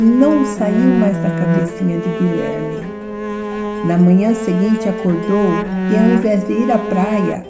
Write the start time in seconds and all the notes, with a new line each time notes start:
0.00 G#3
0.57 F#3
1.11 E3
1.68 A3
2.84 G#3
3.96 A3
5.10 G#3
5.66 F#3
6.23 G#3